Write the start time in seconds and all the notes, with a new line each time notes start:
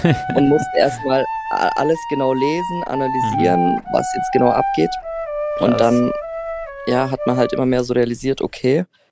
0.00 F#5
0.97 A5
1.93 A#5
2.92 A5
3.32 G5
3.84 F#5
4.31 G5
4.77 F#5
5.02 E5
5.25 D5
6.21 E5
6.66 C#5
7.17 D5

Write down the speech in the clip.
und musste erstmal alles genau lesen, analysieren, mhm. was jetzt genau abgeht. Krass. Und dann, ja, hat man halt immer mehr so realisiert, okay,